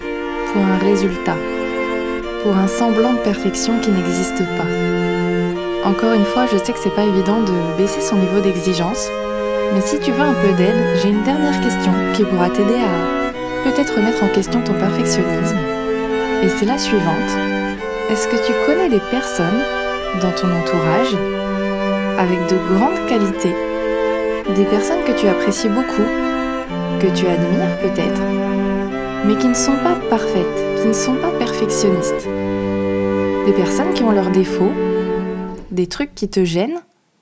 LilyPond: <<
  \new Staff \with { instrumentName = "violin" } { \time 4/4 \tempo 4 = 54 ais'4 c''4 d''4 f''4~ | f''4 d''4 dis''2~ | dis''4 gis''4 fis''8. e''16 dis''8 e''8 | fis''4 e''4. fis''8 g''4 |
fis''4 g''4 e''4 d''4 | e''4 c''4 d''4 e''4 | d''2 e''4 d''4~ | d''8 c''8 b'2 a'4 | }
  \new Staff \with { instrumentName = "violin" } { \time 4/4 f'1 | a'4 ais'2. | c''4 cis''8 b'8 ais'4 fis'4 | b'8 a'8 gis'4 a'4 b'4 |
c''4 d''4. c''8 b'4~ | b'4 a'4 g'8 f'8 e'4 | a'4 g'2. | fis'4 d'2. | }
  \new Staff \with { instrumentName = "viola" } { \time 4/4 d'4 c'4 ais4 c'4 | f'2 g'2 | gis'2 cis'4 b8 cis'8 | dis'4 b4 c'4 d'4 |
a'4 g'2. | e'2 d'4 c'4~ | c'4 b4 c'8 b8 a8 g8 | a4 g2 a4 | }
  \new Staff \with { instrumentName = "cello" } { \time 4/4 ais4 a4 ais4 a4 | f4 ais4 dis2 | gis4 f4 fis4 b4 | b,4 e4 a4 g4 |
a4 b4 c'4 g4 | gis4 a4 b4 c'4 | f4 g4 c4 d4~ | d4 g,4 g4 fis4 | }
>>